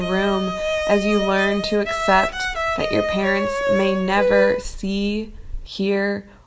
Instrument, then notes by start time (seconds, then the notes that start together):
violin
0.00 D#5
1.85 E5
2.32 F#5
2.55 E5
2.78 D#5
3.22 C#5
4.16 B4